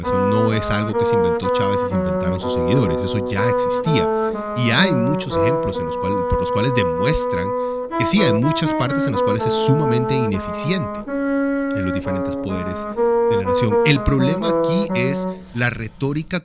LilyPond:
\new Staff \with { instrumentName = "bassoon" } { \time 4/4 \tempo 4 = 125 b4 gis4 ais4 b4 | fis4 b,2 b4 | a4 gis4 fis4 e4 | b1~ |
b8 e'8 e8 e'8 dis'8 cis'8 b8 a8~ | a4. gis4. cis'4~ | cis'4 cis4 gis4 ais4 | b8 ais8 gis8 fis8 e4 fis4 | }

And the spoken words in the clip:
Eso no es algo que se inventó Chávez y se inventaron sus seguidores. Eso ya existía. Y hay muchos ejemplos en los cuales, por los cuales demuestran que sí, hay muchas partes en las cuales es sumamente ineficiente en los diferentes poderes de la nación. El problema aquí es la retórica